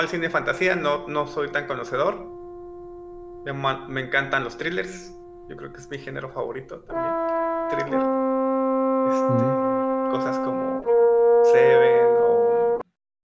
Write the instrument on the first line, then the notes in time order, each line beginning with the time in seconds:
trombone
0.00 F4
6.90 E4
7.88 C4
10.83 A#3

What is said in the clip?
el cine de fantasía. No, no soy tan conocedor. Me, me encantan los thrillers. Yo creo que es mi género favorito también. Thriller. Este. Cosas como Seven o.